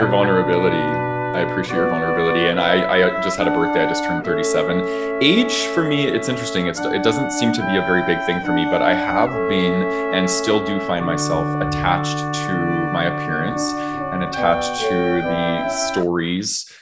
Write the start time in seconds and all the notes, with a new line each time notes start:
0.00 B2 D4 F#4 B4
1.67 B3 F#4 B4 D5
2.53 C#4 E4 E5
2.95 A4
3.37 D4 F#5
4.22 A3 C#4 E5
6.74 D4 F#5
7.56 E4 G5
7.62 C#4
8.43 D4 F#5
9.26 A3 C#4 E5
10.98 D3 F#4 D5
13.51 D4
13.96 C#4
14.33 B3 D5 G5
14.78 A3 C#5
15.21 B3 E4 D5
15.61 C#4 E5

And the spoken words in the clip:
your vulnerability I appreciate your vulnerability. And I, I just had a birthday. I just turned 37. Age for me, it's interesting. It's, it doesn't seem to be a very big thing for me, but I have been and still do find myself attached to my appearance and attached to the stories